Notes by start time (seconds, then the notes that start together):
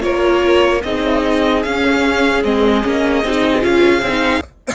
0.00 A#3 F4 A#4 C#5
0.83 C4 D#4 G#4 D#5
1.62 C#4 F5
2.44 G#3 C4 D#5
2.83 A#3 C#4
3.23 C4 D#4
3.61 C#4 F4 F5
4.02 C4 D#4